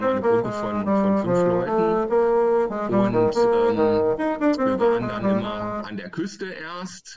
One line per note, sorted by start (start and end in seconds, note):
0.01 0.21 C4
0.22 0.43 A#3
0.43 0.84 G#3
0.84 1.25 G3
1.25 1.65 F3
1.65 2.07 A3
2.09 2.69 A#3
2.69 2.90 G#3
2.91 3.11 G3
3.12 3.32 D#3
3.34 3.74 A#3
3.74 4.16 D#3
4.17 4.38 D#4
4.39 4.57 D4
4.57 4.77 C4
4.79 5.00 A#3
5.00 5.21 G#3
5.21 5.42 G3
5.42 5.83 G#3